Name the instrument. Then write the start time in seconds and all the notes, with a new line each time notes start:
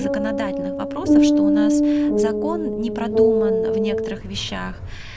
tuba
0.00 C#4
1.05 D4
2.09 G#3
3.12 A3